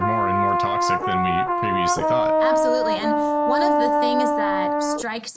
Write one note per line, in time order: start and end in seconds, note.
0.00 1.00 F4
1.01 1.47 F#4
1.47 1.97 F4
2.00 3.00 D#4
3.00 5.00 D4